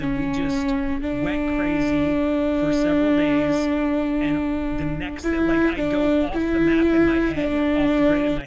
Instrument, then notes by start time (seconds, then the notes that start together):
viola
0.00 C#4
1.01 D4
5.23 E4
5.76 D4
6.33 E4
7.34 D4